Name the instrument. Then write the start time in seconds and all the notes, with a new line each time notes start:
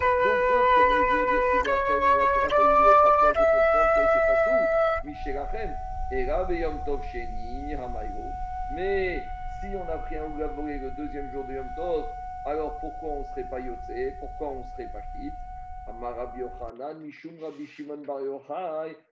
flute
0.00 B4
1.66 C#5
2.50 D5
3.34 E5
4.99 F#5